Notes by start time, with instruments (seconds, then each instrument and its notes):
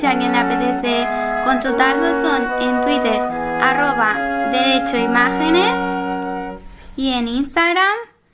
0.00 bassoon F#3, clarinet C#4, oboe A4, flute F#5
0.81 bassoon G#3, clarinet B3, oboe G#4, flute E5
1.64 bassoon A#3, clarinet C#4, oboe F#4, flute C#5
2.45 clarinet B3, bassoon B3, flute D#5
3.28 bassoon E3, oboe G#4, flute G#5
4.09 bassoon C#3, clarinet C#4, flute F5
4.92 bassoon F#3, oboe A#4, flute F#5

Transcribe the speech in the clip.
Si a alguien le apetece consultarlos, son en Twitter arroba derecho imágenes y en Instagram